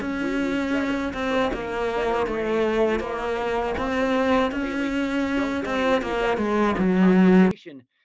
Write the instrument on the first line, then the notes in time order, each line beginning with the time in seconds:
cello
0.00 C#4
1.13 C4
1.53 A#3
2.26 A3
2.99 A#3
3.78 C4
4.51 C#4
5.65 C4
6.01 A#3
6.37 G#3
6.78 F#3